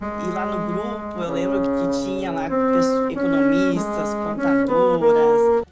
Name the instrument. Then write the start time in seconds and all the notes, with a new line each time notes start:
bassoon
0.00 G#3
1.26 C#3
2.48 C4
3.14 C#4
3.74 G#3
4.36 C#4
4.67 B3
5.00 A#3